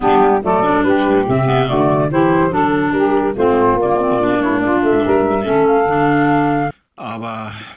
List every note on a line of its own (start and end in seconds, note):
0.00 0.43 G3
0.00 0.41 B3
0.00 0.43 D4
0.00 0.43 G4
0.43 0.83 F#3
0.43 0.62 A3
0.43 0.85 A4
0.43 0.83 D5
0.62 1.25 D4
0.83 1.25 G3
0.83 1.67 G4
0.83 1.25 B4
1.27 1.70 C3
1.27 1.45 C4
1.27 1.68 E5
1.45 1.66 B3
1.66 2.11 D3
1.66 2.08 A3
1.66 2.09 F#4
1.66 2.10 D5
2.10 2.51 E3
2.10 2.50 E4
2.10 2.52 G4
2.10 2.52 C5
2.50 2.92 F#3
2.50 3.34 D4
2.50 2.94 A4
2.50 2.92 A4
2.92 3.34 G3
2.92 3.33 G4
2.92 3.34 A#4
3.33 3.73 A3
3.33 3.79 C4
3.33 4.38 F4
3.33 3.80 C5
3.73 4.78 A#3
3.80 3.99 A#3
3.80 4.41 D5
3.99 4.20 C4
4.20 5.42 D4
4.40 4.61 E4
4.40 4.59 C#5
4.59 5.04 F4
4.59 4.80 D5
4.82 5.03 A3
4.82 5.66 E5
5.04 5.44 G3
5.04 5.46 A#4
5.42 5.86 A3
5.42 5.84 C#4
5.42 6.71 A4
5.66 6.71 F5
5.86 6.70 D3
5.86 6.71 D4